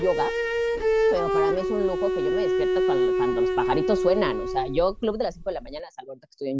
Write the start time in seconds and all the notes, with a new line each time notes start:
0.00 A#4
0.80 A4
1.16 G4
1.58 F#4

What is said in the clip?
yoga, pero para mí es un lujo que yo me despierto cuando, los pajaritos suenan. O sea, yo club de las 5 de la mañana, salvo ahorita que estoy en